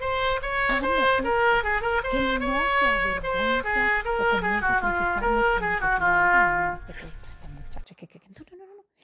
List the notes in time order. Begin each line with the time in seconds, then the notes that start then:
0.00 C5
0.42 C#5
0.82 C5
1.24 A#4
1.63 G#4
1.81 A#4
2.03 C5
2.40 C#5
3.23 C5
3.63 G#4
4.04 A#4
4.42 G#4
4.61 F#4
4.81 F4
5.21 A#4
5.61 G#4
5.81 F#4
5.99 F4